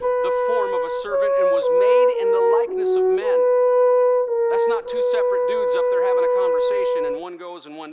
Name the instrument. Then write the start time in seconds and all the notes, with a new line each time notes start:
horn
0.00 B4
1.09 C#5
1.62 B4
2.13 A#4
2.67 F#4
3.21 B4
4.27 A#4
4.84 B4